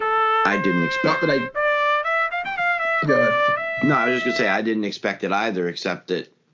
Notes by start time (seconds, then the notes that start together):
0.00 A4
0.50 C5
1.54 D5
2.04 E5
2.31 F5
2.44 G5
2.57 F5
2.79 E5
3.08 D5
3.56 E5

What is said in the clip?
I didn't expect. Not that I. Go ahead. No, I was just gonna say I didn't expect it either, except that